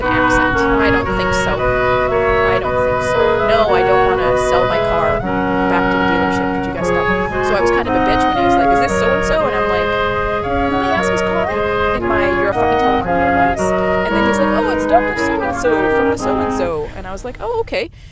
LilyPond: <<
  \new Staff \with { instrumentName = "flute" } { \time 4/4 \tempo 4 = 115 b'4 cis''2 dis''4 | e''4 dis''4. e''8 fis''4 | dis''4 e''4 fis''2~ | fis''4 gis''2 fis''4 |
f''4 dis''2. | f''8 fis''8 dis''2 cis''4 | fis''4 f''4 dis''4 cis''4 | b'4 ais'8 b'16 cis''16 ais'4 gis'4 | }
  \new Staff \with { instrumentName = "oboe" } { \time 4/4 fis'4. gis'8 ais'4 b'4 | cis''4 b'2 cis''4 | b'2 ais'2~ | ais'4 cis''4 c''8 cis''8 dis''4~ |
dis''8 cis''4. c''2 | cis''2 c''4 gis'4 | dis''4 gis'4 ais'2~ | ais'8 gis'4 g'16 f'16 g'4 dis'4 | }
  \new Staff \with { instrumentName = "clarinet" } { \time 4/4 dis'4 cis'4 fis'2~ | fis'2 gis'4 fis'4~ | fis'4 gis'4 cis'2~ | cis'4 gis'4 fis'8 f'8 dis'4 |
f'8 gis'8 ais'4 gis'2~ | gis'4 ais'4 gis'4 f'4 | ais8 c'8 cis'4 fis'4 e'8 dis'8~ | dis'4 e'8 ais8 dis'8 cis'8 c'4 | }
  \new Staff \with { instrumentName = "bassoon" } { \time 4/4 b4 ais4 fis4 b4 | ais4 b4 ais8 gis8 ais4 | b4 gis4 fis2~ | fis4 f8 fis8 gis8 ais8 c'4 |
cis'4 fis4 gis2 | cis'4 fis4 gis4 cis4 | dis4 f4 fis4 g4 | gis4 cis4 dis4 gis,4 | }
>>